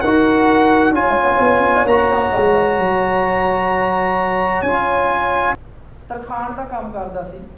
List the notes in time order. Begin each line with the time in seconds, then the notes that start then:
0.00 D#4 F#4 A#4 F#5
0.90 C#4 F4 C#5 G#5
1.39 B3
1.84 A#3 F#4 A#5
2.36 G#3
2.78 F#3
4.62 C#4 F4 G#5